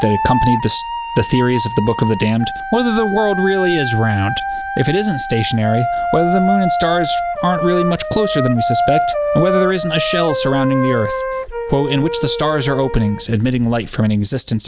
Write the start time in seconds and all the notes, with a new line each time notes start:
0.00 A5
0.59 A#5
2.38 G5
5.60 F5
7.35 D5
7.96 D#5
8.55 F5
9.13 D5
9.74 D#5
10.28 C5
11.50 A#4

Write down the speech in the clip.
that accompanied the, the theories of the Book of the Damned, whether the world really is round. If it isn't stationary, whether the moon and stars aren't really much closer than we suspect, and whether there isn't a shell surrounding the Earth, quote, in which the stars are openings, admitting light from an existence